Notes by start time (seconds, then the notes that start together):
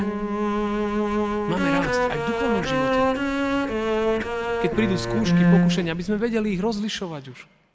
0.00 G#3
1.57 C#4
1.85 B3
2.10 A#3
2.64 C4
3.15 C#4
3.68 A3
4.22 A#3
4.72 A#2
5.23 F3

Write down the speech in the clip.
Máme rásť aj v duchovnom živote. Keď prídu skúšky, pokušenia, aby sme vedeli ich rozlišovať už.